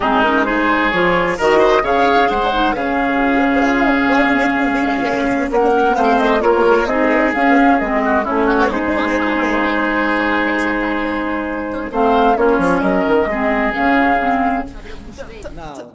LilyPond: <<
  \new Staff \with { instrumentName = "flute" } { \time 4/4 \tempo 4 = 131 gis'8 ais'8 c''4 cis''4 dis''4 | f''4 fis''4 f''2~ | f''1 | fis''4 f''8 dis''8 cis''4 dis''4 |
f''4 dis''4 cis''4 c''4~ | c''1~ | c''2 f''4 cis''4 | dis''2 f''2 | }
  \new Staff \with { instrumentName = "oboe" } { \time 4/4 dis'4 gis'2 ais'8 c''8 | cis''4 c''4 gis'2~ | gis'1 | ais'4 c''4 ais'4 gis'4~ |
gis'4. fis'8 e'8 fis'8 gis'4~ | gis'1~ | gis'2 c''4 f'4 | ais'4 gis'2. | }
  \new Staff \with { instrumentName = "clarinet" } { \time 4/4 c'8 cis'8 dis'4 f'4 fis'4 | gis'4. dis'8 cis'2~ | cis'1~ | cis'4 c'4 f'4 dis'4 |
cis'4 c'4 cis'4 dis'4~ | dis'1~ | dis'2 c'4 cis'4~ | cis'4 c'4 cis'4 c'4 | }
  \new Staff \with { instrumentName = "bassoon" } { \time 4/4 gis2 f4 dis4 | cis4 gis4 cis2~ | cis2. cis'4 | ais4 a4 ais4 c'4 |
cis'4 gis4 a4 gis4~ | gis1~ | gis2 a4 ais8 f8 | fis8 dis8 gis4 cis2 | }
>>